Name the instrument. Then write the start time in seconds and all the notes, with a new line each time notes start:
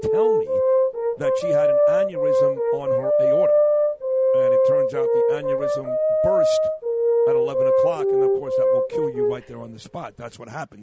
horn
0.00 A4
0.46 C5
0.93 A#4
1.21 C5
1.40 D5
2.13 C5
2.56 A#4
2.83 C5
3.02 D5
4.00 C5
4.92 A#4
5.42 C5
5.59 D5
5.84 D#5
6.82 A#4
7.51 C5
7.95 G4
8.43 C5
8.91 A#4
9.14 G#4